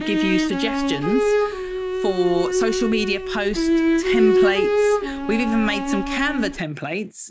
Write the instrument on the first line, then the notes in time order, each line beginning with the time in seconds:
viola
0.00 D#4
0.50 C#4
1.02 G#4
1.51 F#4
3.55 E4
4.02 F#4
4.54 G#4
5.02 C#4